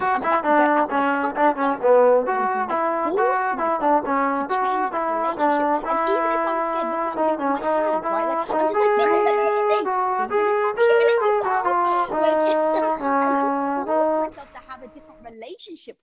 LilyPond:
\new Staff \with { instrumentName = "trombone" } { \time 4/4 \tempo 4 = 134 fis'8 e'8 d'4 cis'4 d'8 cis'8 | b4 fis'4 e'4 fis'4 | e'8 d'8 cis'4 fis'4 e'4 | d'4 e'2. |
dis'8 cis'8 dis'4 e'4 dis'8 gis'8~ | gis'2 fis'4 gis'4 | ais'4 gis'8 fis'8 f'4 dis'4~ | dis'4 cis'2 dis'4 | }